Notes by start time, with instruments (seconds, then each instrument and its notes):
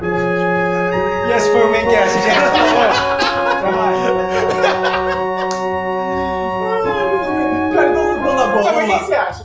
0.00 tuba F3, trombone G#4, horn C#5, trumpet G#5
0.91 tuba F#3, trumpet A#5
1.36 tuba G#3
1.83 tuba A#3, trombone F#4
2.29 tuba F#3
2.51 tuba D#4
2.71 tuba C#4, trumpet G#5
3.19 trombone F4
3.62 tuba F#3, trombone F#4, trumpet A#5
6.81 tuba C#4, trombone F4, trumpet G#5
7.26 tuba D#4, trombone F#4
7.70 tuba F4, trombone G#4
8.20 tuba C#4, trombone F4, horn C5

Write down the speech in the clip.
E esse foi o Maincast, gente. Falou. Até mais. Até mais. Ai, muito bem. Cara, então, então na boa, Mas o vamos que você acha?